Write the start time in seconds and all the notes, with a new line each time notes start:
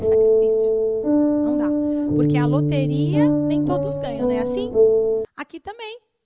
0.00 A3
1.03 D4
2.10 D3
3.12 D4
3.67 C#4
4.18 B3
4.73 A3